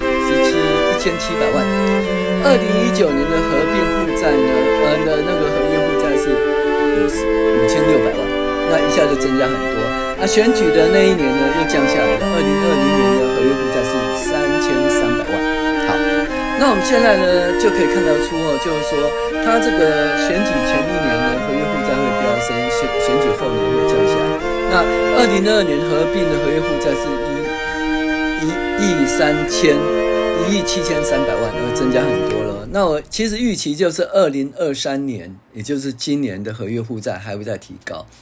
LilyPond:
<<
  \new Staff \with { instrumentName = "violin" } { \time 4/4 \tempo 4 = 59 c''8 d''8 e''4 d''4 e''4 | c''4 d''4 a'4 c''4 | d''4 e''4 fis''4 g''4 | ais''4 a''2 g''4 |
gis''4 ais''2 g''4 | gis''8 g''8 f''2 dis''4 | f''4 d''2 g''4 | f''4 dis''4 d''4 dis''4 | }
  \new Staff \with { instrumentName = "violin" } { \time 4/4 g'4 c''2 b'4 | a'4 g'4. fis'16 gis'16 a'4 | g'2 a'4 ais'8 c''8 | d''4 dis''4 d''4 ais'4 |
c''4 ais'4 d''4 dis''4~ | dis''2 d''4 ais'4 | c''4 ais'2.~ | ais'4 c''4 ais'2 | }
  \new Staff \with { instrumentName = "viola" } { \time 4/4 e'4 a'2 e'4~ | e'4 d'2 e'4 | d'4 c'2 d'4 | g'2 f'4 dis'4~ |
dis'4 f'4 ais'2 | dis'4 c''4 ais'8 gis'8 g'4 | f'2. dis'4 | f'2. fis'4 | }
  \new Staff \with { instrumentName = "cello" } { \time 4/4 c'8 b8 a8 g8 fis4 gis4 | a4 b4 d'4 a4 | b4 c'4 a4 ais8 a8 | g4 c'4 d'4 dis'8 d'8 |
c'4 d'4 ais4 dis'8 d'8 | c'8 ais8 gis4 ais4 dis4 | a4 ais2 dis'4 | d'4 a4 ais4 dis4 | }
>>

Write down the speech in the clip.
十七一千七百万。二零一九年的合并负债呢，呃的那个合约负债是五十五千六百万，那一下就增加很多啊。选举的那一年呢，又降下来了。二零二零年的合约负债是三千三百万。好，那我们现在呢就可以看得出哦，就是说，它这个选举前一年呢，合约负债会飙升，选选举后呢会降下来。那二零二二年合并的合约负债是一一亿三千一亿七千三百万，而增加很多了。那我其实预期就是二零二三年，也就是今年的合约负债还会再提高。